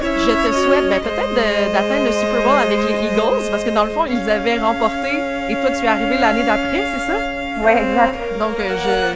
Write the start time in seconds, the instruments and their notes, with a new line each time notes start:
0.00 cello C#4, viola E4, violin C#5 E5
0.51 viola F#4, violin D#5
1.02 cello G#3, viola G#4, violin C5
4.06 cello C#4, violin C#5 F5
7.64 cello C4
8.14 cello A#3, viola A#4
8.66 violin F#5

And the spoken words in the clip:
Je te souhaite ben, peut-être d'atteindre le Super Bowl avec les Eagles, parce que dans le fond, ils avaient remporté, et toi, tu es arrivé l'année d'après, c'est ça? Oui, exact. Donc, euh, je,